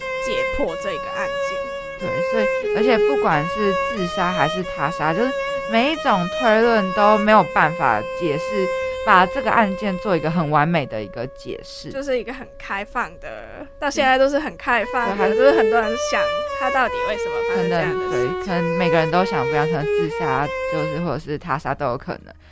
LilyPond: \new Staff \with { instrumentName = "violin" } { \time 4/4 \tempo 4 = 91 c''4 cis''2 c''4 | gis'4 cis''4 dis''4 cis''4~ | cis''4 dis''4 cis''4 c''4~ | c''1 |
cis''1~ | cis''2~ cis''8 b'8 a'4 | d''4 cis''8 b'8 ais'4 fis'4 | b'4 ais'4 gis'8 ais'8 c''4 | }